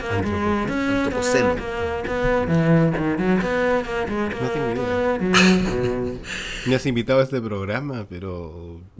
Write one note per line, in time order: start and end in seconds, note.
0.00 0.23 A#3
0.23 0.68 G#3
0.68 1.11 C#4
1.11 1.56 B3
1.58 2.04 A#3
2.07 2.47 B3
2.47 2.93 E3
2.96 3.18 D#3
3.18 3.40 F#3
3.41 3.85 B3
3.85 4.07 A#3
4.08 4.31 G#3
4.32 4.76 A#3
4.76 5.20 B3
5.20 5.65 F#3
5.69 6.14 B2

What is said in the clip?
¿Antropo qué? Antropoceno. No tengo idea. Me has invitado a este programa, pero